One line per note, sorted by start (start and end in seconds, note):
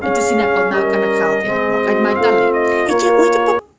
0.00 1.45 C#4
0.00 0.71 C#4
0.00 0.73 G#4
0.00 0.73 F5
0.71 1.44 G3
0.71 1.45 A#4
0.71 2.15 D#5
1.44 2.16 G#3
1.44 2.89 C4
1.44 1.81 G#4
1.84 2.16 F#4
2.15 2.88 A3
2.15 3.59 F4
2.15 2.51 F5
2.53 2.89 D#5
2.88 3.59 A#3
2.88 3.59 C#5